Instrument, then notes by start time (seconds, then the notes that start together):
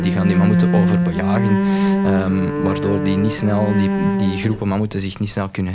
cello
0.00 F3
1.12 G3
2.25 D3
3.37 G3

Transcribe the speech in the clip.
die gaan die mammoeten overbejagen, um, waardoor die, niet snel, die, die groepen mammoeten zich niet snel kunnen